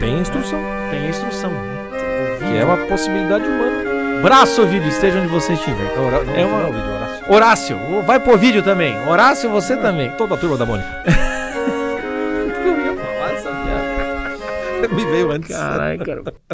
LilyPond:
<<
  \new Staff \with { instrumentName = "trumpet" } { \time 4/4 \tempo 4 = 125 d''1 | dis''4 f''4 g''4 gis''4 | f''4 g''4 gis''4 ais''4~ | ais''4 gis''2 f''4~ |
f''1~ | f''2 fis''4 gis''4 | fis''2 f''4 dis''4 | f''2 dis''4 cis''4 | }
  \new Staff \with { instrumentName = "violin" } { \time 4/4 b'1 | c''4 ais'2 gis'4~ | gis'4 ais'4 c''4 cis''8 dis''16 f''16 | dis''8 ais'8 c''4 dis''4 cis''4~ |
cis''1~ | cis''2. dis''4 | cis''4 gis'4. ais'8 c''4 | cis''2 c''4 ais'4 | }
  \new Staff \with { instrumentName = "cello" } { \time 4/4 g'1~ | g'4 f'4 dis'2 | cis'2 dis'8 gis'4. | g'4 dis'4 gis'2~ |
gis'1~ | gis'1 | cis'4 dis'4 f'8 fis'8 gis'4~ | gis'2~ gis'8 fis'8 f'4 | }
  \new Staff \with { instrumentName = "bassoon" } { \time 4/4 g1 | c'4 d'4 dis'4 c'4 | cis'4 ais4 gis4 dis'4 | dis4 gis4 c'4 cis'4~ |
cis'1~ | cis'2. c'4 | ais4 c'4 cis'4 gis4 | cis'2 gis4 ais4 | }
>>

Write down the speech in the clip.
Tem né? instrução. Tem a instrução. Muita, o vídeo. Que é uma possibilidade humana que. Braço vídeo, esteja onde você estiver. Não, Horá- não, É uma- não, vídeo, Horácio. Horácio, vai pro vídeo também. Horácio, você também. Toda a turma da Mônica. Eu ia falar essa piada. Me veio antes. Caralho, cara.